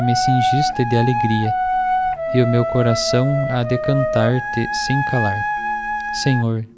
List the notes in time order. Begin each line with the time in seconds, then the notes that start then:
0.00 F#5
0.72 G#5
1.43 F#5
2.16 E5
3.59 D#5
4.28 G#5